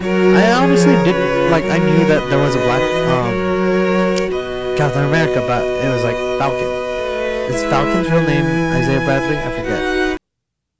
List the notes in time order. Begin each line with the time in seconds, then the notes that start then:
0.00 F#3 F#4 A#4 C#5
0.53 F3 G#4
0.81 A#4
1.07 C#3 F#4 B4
1.32 F4
1.59 F#3 F#4 A#4
2.13 B2 B4 D#5
2.42 C#3
2.66 D#3
2.93 E3
3.20 F#3 A#4 C#5
4.30 B2 B4 D#5
6.97 A3
7.50 G#3 E4 E5
8.04 E3 G#5
9.11 E4
9.62 D#4 F#4 F#5